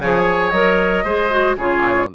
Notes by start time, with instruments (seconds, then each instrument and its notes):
0.00 bassoon F3, clarinet G#4, oboe C#5, flute G#5
0.50 bassoon F#3, clarinet A#4, flute D#5
1.04 bassoon G#3, clarinet G#4, oboe C5
1.30 clarinet F#4
1.56 bassoon C#3, clarinet F4, oboe G#4, flute C#5